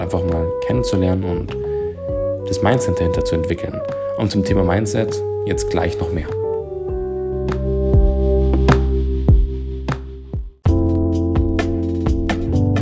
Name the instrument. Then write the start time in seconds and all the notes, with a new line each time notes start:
horn
0.00 B4
1.19 A4
1.47 G#4
1.95 C#5
2.38 B4
3.55 C#5
3.70 D#5
3.80 C#5
4.31 B4
4.78 G#4
6.23 A4
6.65 F#4
7.62 G4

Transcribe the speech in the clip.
einfach mal kennenzulernen und das Mindset dahinter zu entwickeln. Und zum Thema Mindset jetzt gleich noch mehr.